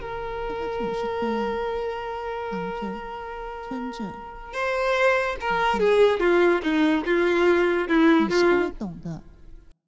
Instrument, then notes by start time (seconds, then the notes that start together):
violin
0.00 A#4
4.53 C5
5.40 A#4
5.79 G#4
6.20 F4
6.63 D#4
7.05 F4
7.88 E4
8.29 F4